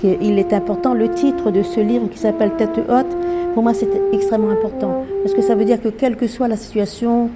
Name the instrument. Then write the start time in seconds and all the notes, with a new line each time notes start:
horn
0.00 F4
2.16 E4
2.87 F4
3.62 G4
4.34 A4
4.70 C4
5.06 G4